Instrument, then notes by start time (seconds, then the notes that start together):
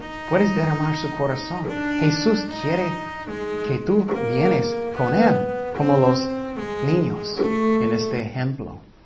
double bass
0.00 D#4
1.68 D4
2.48 D#4
3.27 G#3
4.14 A#3
4.94 B3
5.77 C4
6.56 G#3
7.42 A3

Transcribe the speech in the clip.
puedes derramar su corazón. Jesús quiere que tú vienes con Él, como los niños en este ejemplo.